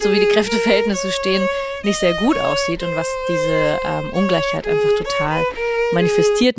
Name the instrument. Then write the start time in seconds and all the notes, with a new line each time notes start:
violin
0.00 G#4
0.45 A#4
0.92 C#5
1.83 D#5
2.29 C#5
2.79 C5
4.13 C#5
4.63 G#4
5.04 C#5
5.30 B4
5.55 A#4
5.98 G#4